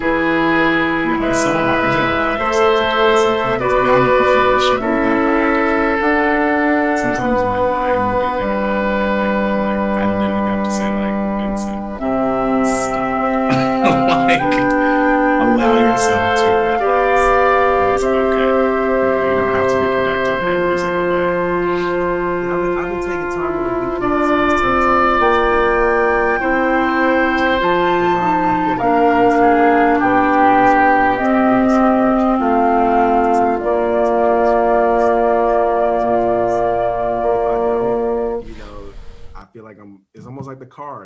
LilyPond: <<
  \new Staff \with { instrumentName = "flute" } { \time 4/4 \tempo 4 = 50 b'4 e''2 d''4 | e''4 fis''2 g''4~ | g''2 e''4. f''8 | g''4 f''2 e''4~ |
e''4 a''2.~ | a''4 g''2 a''4 | f''4 g''4 dis''4 f''4 | d''1 | }
  \new Staff \with { instrumentName = "oboe" } { \time 4/4 gis'4 b'4 c''4 b'4 | a'2 b'2~ | b'2 g'2~ | g'4 c''4 d''4 c''4~ |
c''1 | d''2 c''2 | ais'8 gis'8 g'2 f'4~ | f'1 | }
  \new Staff \with { instrumentName = "clarinet" } { \time 4/4 e'2 a'4 fis'4 | e'4 d'2.~ | d'2 c'2 | d'4 a'4 g'2~ |
g'4 f'2.~ | f'2 e'4 f'8 dis'8 | d'2 c'2 | ais1 | }
  \new Staff \with { instrumentName = "bassoon" } { \time 4/4 e4 gis4 a4 b4 | cis'4 d'4 b4 g4~ | g2 c4 c'4 | b4 a4 b4 c'4 |
c4 f2 f'8 e'8 | d'8 c'8 ais4 c'4 f4 | ais4 b4 c'4 a4 | ais2 ais,4 ais4 | }
>>